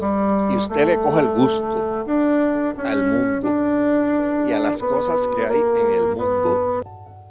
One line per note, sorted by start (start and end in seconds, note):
0.00 0.68 G3
0.69 2.05 A3
2.05 2.74 D4
2.76 3.42 C#4
3.42 4.78 D4
4.79 5.47 B3
5.47 6.15 A#3
6.17 6.82 B3